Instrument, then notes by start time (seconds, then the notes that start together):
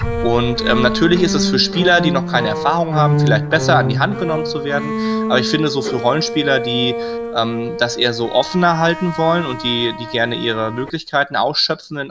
double bass
0.01 A#3
0.57 A3
1.17 G3
1.78 F3
2.35 D#3
2.94 D3
3.54 C3
4.12 A#3
4.68 A3
5.88 A#3
8.22 D#4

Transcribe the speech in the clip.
Und ähm, natürlich ist es für Spieler, die noch keine Erfahrung haben, vielleicht besser an die Hand genommen zu werden. Aber ich finde so für Rollenspieler, die ähm, das eher so offener halten wollen und die, die gerne ihre Möglichkeiten ausschöpfen in